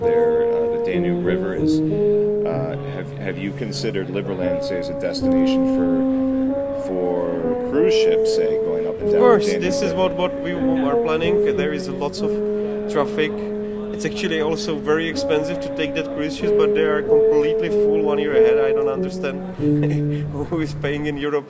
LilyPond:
\new Staff \with { instrumentName = "tuba" } { \time 4/4 \tempo 4 = 95 ais4. f8 fis8 dis8 gis4 | cis2. cis'4~ | cis'16 c'2 cis'4. b16~ | b16 a2 gis4 cis'8.~ |
cis'8. c'8 ais8 gis8 fis4 gis8.~ | gis1 | cis'2 gis4 a4 | gis4 a4 fis4 d4 | }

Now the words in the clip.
There, uh, the Danube River is. Uh, have have you considered Liberland, say, as a destination for for cruise ships, say, going up and down? Of course, this is what, what we are planning. There is lots of traffic. It's actually also very expensive to take that cruise ships, but they are completely full one year ahead. I don't understand who is paying in Europe